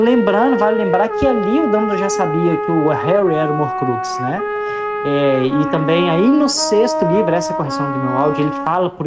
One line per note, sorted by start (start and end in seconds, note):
0.00 1.09 A#4
1.09 3.25 G#4
3.25 4.34 F#4
4.37 5.46 G#4
5.46 6.56 C#4
6.56 7.65 D#4
7.66 8.70 C#4